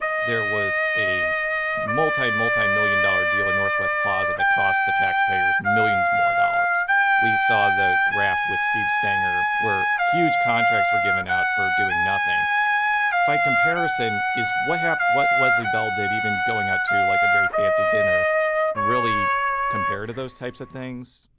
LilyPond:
\new Staff \with { instrumentName = "trumpet" } { \time 4/4 \tempo 4 = 96 dis''2. d''4~ | d''2. g''4~ | g''4 f''2 g''4~ | g''4 gis''2. |
f''2 fis''4 gis''4~ | gis''4 f''4 fis''2 | f''4 fis''2 f''4 | dis''2 cis''2 | }